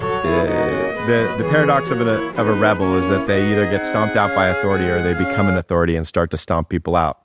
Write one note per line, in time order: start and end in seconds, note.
0.00 0.47 F#3
0.00 0.24 F#4
0.00 0.23 A4
0.00 0.45 C#5
0.24 0.45 E4
0.24 0.47 G#4
0.45 0.71 B3
0.45 0.67 D#4
0.45 0.94 F#4
0.45 1.40 D#5
0.67 0.94 A#3
0.67 0.91 C#4
0.91 1.17 G#3
0.91 1.85 B3
0.91 1.41 B4
1.18 1.40 F#3
1.40 1.87 E3
1.40 1.86 G#4
1.40 2.35 C#5
1.86 2.34 F#3
1.86 2.34 A#3
1.86 2.09 F#4
2.09 2.33 E4
2.35 2.81 G#3
2.35 2.82 B3
2.35 2.79 D#4
2.35 2.80 B4
2.79 3.28 A#3
2.79 3.26 C#4
2.79 3.05 F#4
2.79 3.26 C#5
3.07 3.30 E4
3.26 3.77 B3
3.26 4.21 D#4
3.26 3.52 F#4
3.26 3.73 D#5
3.52 5.61 G#4
3.74 4.22 C4
3.74 4.20 F#5
4.20 4.68 C#4
4.20 4.69 C#4
4.20 4.67 F5
4.68 5.15 G#3
4.68 5.15 C4
4.68 5.13 F#5
5.13 5.61 C#4
5.13 5.60 F5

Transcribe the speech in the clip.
uh, the the paradox of a of a rebel is that they either get stomped out by authority or they become an authority and start to stomp people out.